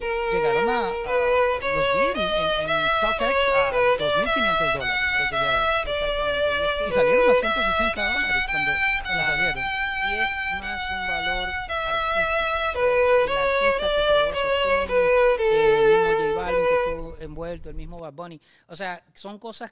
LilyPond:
\new Staff \with { instrumentName = "violin" } { \time 4/4 \tempo 4 = 113 ais'2 b'4 cis''4 | dis''4 e''4 cis''4 b'8 d''8 | e''4 fis''4 e''4 d''4~ | d''4 b'4 e''4 fis''4 |
g''4 fis''4 g''2 | fis''2 e''2 | b'4 cis''4 d''4 cis''4 | b'4 a'2 b'4 | }